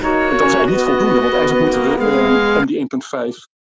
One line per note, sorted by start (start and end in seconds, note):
0.00 0.68 A#3
0.00 0.33 D#4
0.00 1.99 F#4
0.00 0.66 C#5
0.37 0.70 C#4
0.66 1.67 B3
0.66 2.64 B3
0.66 1.98 D#5
1.67 1.98 A#3
1.98 2.64 G#3
1.98 2.64 G#4
1.98 2.64 F5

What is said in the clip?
Dat is eigenlijk niet voldoende, want eigenlijk moeten we om die 1,5 uh,